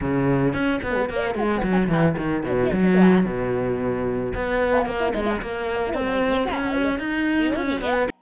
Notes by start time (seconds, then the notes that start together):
0.01 C#3
0.53 C#4
0.83 B3
1.09 A#3
1.34 G#3
1.62 F#3
1.88 E3
2.17 D#3
2.43 B2
2.72 F#3
3.25 B2
4.34 B3
4.86 A#3
5.14 G#3
5.41 A#3
5.93 C4
6.50 C#4
6.99 D#4
7.55 C#4
7.81 B3